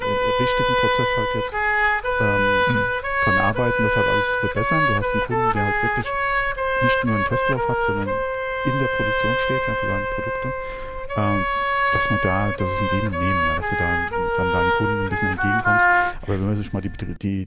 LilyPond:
\new Staff \with { instrumentName = "oboe" } { \time 4/4 \tempo 4 = 119 b'2. gis'4 | b'2 cis''4 b'4~ | b'4 cis''4 b'8 a'8 gis'4 | cis''4 c''4 cis''8 c''8 ais'4 |
c''1~ | c''2 cis''2~ | cis''4 c''4 cis''4 gis'4 | ais'2 gis'8 fis'8 f'4 | }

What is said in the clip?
äh, richtigen Prozess halt jetzt ähm, mhm. dran arbeiten, das halt alles zu verbessern. Du hast einen Kunden, der halt wirklich nicht nur einen Testlauf hat, sondern in der Produktion steht, ja, für seine Produkte. Ähm, dass man da, das ist ein Geben und Nehmen, ja, dass du da dann deinem Kunden ein bisschen entgegenkommst. Aber wenn man sich mal die, die,